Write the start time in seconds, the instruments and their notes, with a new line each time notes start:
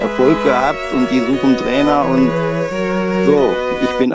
0.00 cello G#3, viola G#4, violin B4 E5
0.64 cello A#3, viola F#4, violin C#5
1.32 cello B3, violin D#5
1.70 violin B4
2.01 cello E3, viola G#4, violin C#5
2.70 cello F#3, viola F#4, violin A#4
3.37 cello B3, violin B4 D#5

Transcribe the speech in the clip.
Erfolg gehabt und die suchen Trainer und so, ich bin